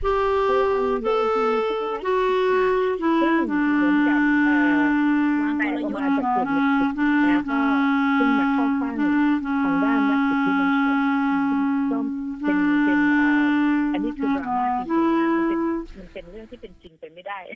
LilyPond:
\new Staff \with { instrumentName = "clarinet" } { \time 4/4 \tempo 4 = 121 g'2 a'2 | fis'2 e'4 d'4~ | d'1 | cis'8 b8 cis'4 d'4 cis'4~ |
cis'2 d'4 cis'4~ | cis'1~ | cis'4 d'2.~ | d'8 cis'8 b4 e'2 | }